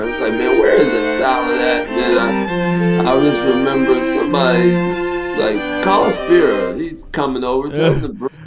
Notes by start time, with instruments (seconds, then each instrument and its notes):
0.00 cello D#4, viola G4, violin A#4 G5
0.32 viola F4
0.65 cello A3, viola D#4, violin C5 F#5
1.23 cello A#3, viola D4, violin A#4 G5
1.86 cello A3, viola C4, violin C5 A5
2.17 cello G3, violin A#4
2.46 cello F3, viola F4, violin C5
2.78 violin A4
3.08 cello A#3, violin D5 G5
3.69 cello C4, viola E4, violin C5
4.28 cello F3, viola F4, violin A5
4.92 cello F4
5.52 cello B3, viola D4, violin D5 G5
6.01 violin F5
6.14 cello C4, viola G4, violin D#5
6.44 violin C5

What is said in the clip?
I was like, man, where is that salad at? And then I I just remember somebody like call Spira. He's coming over. Tell him to bring.